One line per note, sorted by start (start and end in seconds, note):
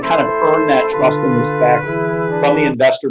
0.00 0.95 A3
0.00 0.91 E4
0.00 1.83 A4
0.00 0.92 C5
0.92 1.84 D3
0.92 1.83 F4
0.92 2.74 B4
1.83 2.74 E3
1.83 2.29 E4
1.83 2.74 G#4
2.29 2.74 D4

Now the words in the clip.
kind of earn that trust and respect from the investor